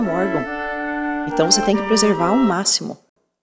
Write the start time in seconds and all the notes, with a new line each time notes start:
0.00 C#4 E4 A4 E5
0.44 D4 F#5
1.28 A#3 A#4 G5
1.48 A3 C5
1.69 G3 G4 D5 A#5
2.14 C4 E5